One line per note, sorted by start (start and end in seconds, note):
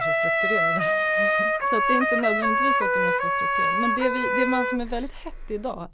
0.00 0.79 E5
0.79 1.59 D#5
1.60 2.00 C#5
2.00 2.20 D#5
2.22 2.42 E5
2.42 2.80 C#5
2.80 3.19 B4
3.19 3.99 C#5
4.00 4.80 B4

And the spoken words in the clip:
så strukturerade. så att det är inte nödvändigtvis att du måste vara strukturerad. Men det, vi, det man som är väldigt hett idag